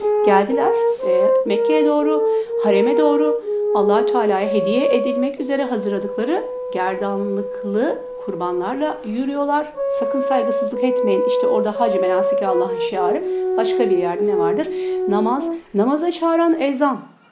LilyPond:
\new Staff \with { instrumentName = "horn" } { \time 4/4 \tempo 4 = 123 gis'4 ais'4 c''4 ais'4 | a'4 ais'2 gis'4~ | gis'4 cis''2 b'4~ | b'1~ |
b'1 | cis''2 b'2 | cis''4. b'8 ais'8 gis'8 fis'4~ | fis'4 gis'4 fis'4. e'8 | }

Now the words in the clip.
geldiler e, Mekke'ye doğru, hareme doğru allah Teala'ya hediye edilmek üzere hazırladıkları gerdanlıklı kurbanlarla yürüyorlar. Sakın saygısızlık etmeyin. İşte orada hac menasiki Allah'ın şiarı. Başka bir yerde ne vardır? Namaz. Namaza çağıran ezan.